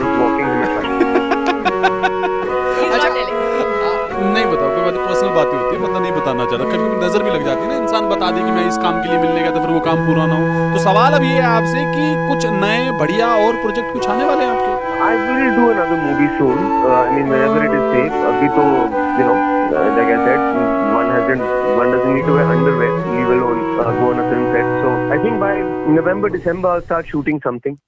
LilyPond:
<<
  \new Staff \with { instrumentName = "flute" } { \time 4/4 \tempo 4 = 73 cis''2. dis''4 | e''4 fis''8 e''8 dis''4 cis''4 | dis''4 e''4 fis''2 | gis''1~ |
gis''4 fis''4 g''2 | a''4 e''4 fis''4 g''4 | fis''4 e''4 dis''4 cis''4~ | cis''4 b'2. | }
  \new Staff \with { instrumentName = "saxophone" } { \time 4/4 gis'4 fis'8 gis'8 ais'4 b'4~ | b'4 cis''4 b'4 ais'4 | b'2 cis''4 b'4~ | b'1~ |
b'1 | a'4 cis''8 b'8 a'4 b'4 | cis''8 d''8 cis''4 b'2 | ais'4 fis'2. | }
  \new Staff \with { instrumentName = "clarinet" } { \time 4/4 e'8 dis'8 cis'4 fis'2 | gis'4 fis'2.~ | fis'4 e'2 dis'4 | e'1~ |
e'4 fis'4 e'2~ | e'4 a'8 g'8 fis'8 e'8 d'4 | cis'2 fis'4 gis'4 | fis'8 e'8 dis'2. | }
  \new Staff \with { instrumentName = "double bass" } { \time 4/4 cis'8 b8 ais4 fis4 b4 | ais8 gis8 ais4 b4 fis4 | a8. b16 gis4 a4 b4 | e1 |
e'4 dis'4 e'4. d'8 | cis'8 b8 a4 d'8 cis'8 b4 | ais2 b4 e4 | fis4 b,2. | }
>>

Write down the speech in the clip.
was walking him at अच्छा, आ, नहीं बताओ कोई बात पर्सनल बातें होती है बंदा नहीं बताना चाहता। कभी कभी नज़र भी लग जाती है ना इंसान बता दे कि मैं इस काम के लिए मिलने गया था फिर वो काम पूरा ना हो। तो सवाल अब ये है आपसे कि कुछ नए बढ़िया और प्रोजेक्ट कुछ आने वाले हैं आपके? I will do another movie soon. Uh, I mean, whenever it is अभी तो, you know, uh, like I said, mm, one hasn't, one doesn't need to wear underwear, leave alone uh, go on a film set. So I think by November, December, I'll start shooting something.